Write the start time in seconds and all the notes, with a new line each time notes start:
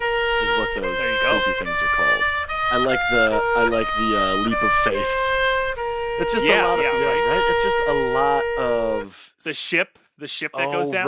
0.00 A#4
0.82 C5
1.64 D5
2.47 D#5
2.88 F5
3.31 A#4
3.70 D#5
4.50 D5
4.93 C5
5.76 A#4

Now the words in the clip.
is what those you go. creepy things are called. I like the I like the uh, leap of faith. It's just Yeah, a lot of yeah, yeah, right? right? It's just a lot of The ship, the ship that oh, goes down.